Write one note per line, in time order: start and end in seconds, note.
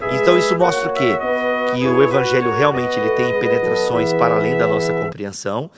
0.00 0.61 G#3
0.00 0.59 G#4
0.00 0.62 B4
0.00 0.60 E5
0.59 1.21 A#3
0.59 1.79 F#4
0.59 1.22 C#5
0.59 0.91 F#5
0.94 1.19 E5
1.19 1.81 B3
1.19 2.41 B4
1.19 1.79 D#5
1.80 2.12 E4
1.80 2.10 G#4
1.80 2.11 C#5
2.11 2.72 F#4
2.11 3.31 F#4
2.11 2.40 B4
2.40 2.71 A#4
2.40 2.70 C#5
2.72 3.00 B3
2.72 3.62 B4
2.72 3.92 D#5
3.00 3.30 A3
3.30 3.60 G#3
3.30 5.11 B3
3.61 3.91 F#3
3.61 3.92 A4
3.91 5.11 E3
3.91 5.12 G#4
3.91 5.13 E5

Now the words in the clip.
Então, isso mostra o quê? Que o evangelho realmente ele tem penetrações para além da nossa compreensão.